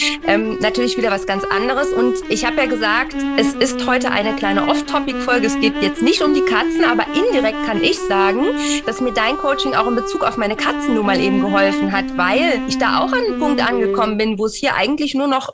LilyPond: \new Staff \with { instrumentName = "viola" } { \time 4/4 \tempo 4 = 136 d'8 e'8 fis'2 g'4 | fis'4 dis'2 cis'4 | b4. cis'8 d'4 cis'8 b8 | cis'4 d'8 e'8 fis'4 e'4 |
d'8 cis'8 d'8 e'8 fis'4 d'4 | g'1 | d'4 c'4 d'4 c'4~ | c'2 b4 g4 | }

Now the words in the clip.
Ähm, natürlich wieder was ganz anderes. Und ich habe ja gesagt, es ist heute eine kleine Off-Topic-Folge. Es geht jetzt nicht um die Katzen, aber indirekt kann ich sagen, dass mir dein Coaching auch in Bezug auf meine Katzen nun mal eben geholfen hat, weil ich da auch an einen Punkt angekommen bin, wo es hier eigentlich nur noch